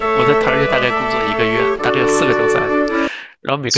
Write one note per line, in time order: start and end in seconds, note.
0.00 0.66 A3
0.00 0.41 A4
0.00 0.44 C#5
0.00 1.75 E5
0.41 0.86 B4
0.41 1.32 D5
0.66 0.88 G#3
0.88 1.77 A3
0.88 1.54 A4
1.32 1.76 C#5
1.54 1.77 G4
1.77 2.66 D3
1.77 2.87 F#4
1.77 3.08 A4
1.77 3.08 D5
2.68 2.90 D4
2.87 3.08 C#4
2.87 3.08 E4